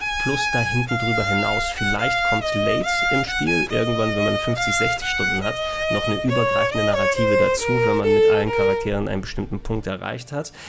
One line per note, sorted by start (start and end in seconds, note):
0.00 0.86 G#5
0.88 1.74 F5
1.76 1.97 F#5
1.99 2.41 F5
2.41 2.83 D#5
2.83 3.26 F5
3.26 3.46 F#5
3.46 3.67 G#5
3.70 4.55 D#5
4.55 4.98 F5
5.01 5.41 F#5
5.41 6.27 D#5
6.29 6.72 C#5
6.72 6.93 D#5
6.93 7.15 C#5
7.15 7.58 C5
7.59 8.02 A#4
8.02 8.45 A4
8.46 8.89 A#4